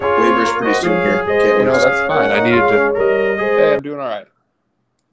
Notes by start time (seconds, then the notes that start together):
0.00 C#4 F4 G#4 C#5
0.21 C4
0.41 A#3 A#4
0.61 F#4 C5 D#5
0.81 F3 G#4 C#5 F5
1.05 F#3
1.26 G#3 C5 D#5
1.70 C#4 C#5 F5
2.10 A#3 C#4 F#5
2.32 D#4
2.50 G#3 F4 F5
2.74 C#4
2.94 G3 A#4 D#5
3.37 G#3 G#4 C5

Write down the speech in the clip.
waivers pretty soon here. Can't You wait. know, to that's fine. I needed to. Hey, I'm doing all right.